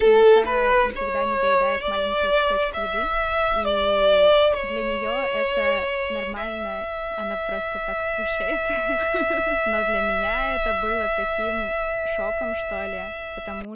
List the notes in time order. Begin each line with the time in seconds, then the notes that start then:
0.00 A4
0.45 B4
0.95 C#5
1.81 D5
2.73 E5
3.64 D5
4.54 C#5
6.36 E5